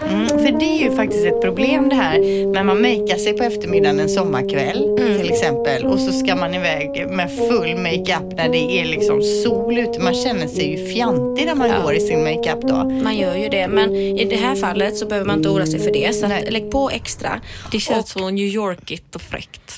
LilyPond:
\new Staff \with { instrumentName = "tuba" } { \time 4/4 \tempo 4 = 114 dis'8 d'8 dis'8 c'8 gis8 ais8 c'4 | g4 gis2 g4~ | g4 gis4 ais4 c'4 | cis'2 ais4 fis4 |
b4 gis4 ais4 b4 | fis4 b4 ais8 gis8 ais4 | c'4 cis'4 g2 | gis4 dis4 gis2 | }